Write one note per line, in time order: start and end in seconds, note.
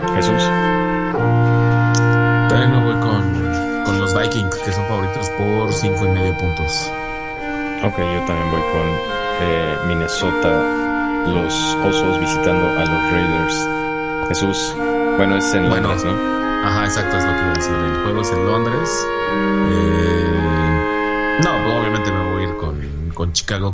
0.00 1.14 F3
0.00 0.57 F4
0.00 1.14 A4
0.00 1.13 C5
0.57 1.14 D#4
1.16 3.40 A#2
1.16 4.52 D4
1.16 3.41 F4
1.16 3.42 A#4
3.40 4.52 A#3
3.40 7.91 A#4
3.40 4.56 F5
4.52 5.65 D#4
4.52 10.18 D#4
4.58 9.08 G5
5.69 6.80 D#3
6.80 7.37 D#4
7.39 7.93 D4
7.91 8.50 C4
7.91 10.17 C5
8.51 9.08 A#3
9.08 10.21 G#3
9.08 11.34 F5
10.19 11.33 A#3
10.19 11.33 D4
10.19 16.40 A#4
11.33 14.73 D#3
11.33 14.73 D#4
11.33 14.74 G5
14.73 15.85 A#3
14.73 15.86 D4
14.73 15.87 F5
15.85 16.98 C4
15.85 17.00 D#4
15.85 17.00 D#5
16.40 18.10 G#4
17.00 17.57 C#4
17.00 19.25 F4
17.00 17.56 F5
17.57 18.13 C4
17.57 18.14 D#5
18.13 18.70 A#3
18.13 20.37 A#4
18.13 20.40 C#5
18.70 19.26 G#3
19.25 20.37 G3
19.25 22.65 D#4
20.37 22.64 G#3
20.37 22.63 G#4
20.37 22.69 C5